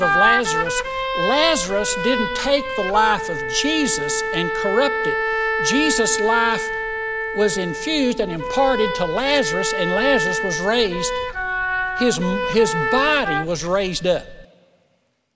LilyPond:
\new Staff \with { instrumentName = "oboe" } { \time 4/4 \tempo 4 = 143 g'4 a'8 b'8 c''2 | b'2 c''4 ais'8 a'8~ | a'1~ | a'1~ |
a'1 | b'2 a'2~ | a'2 b'4 fis'4~ | fis'4 b'4 a'4. g'8 | }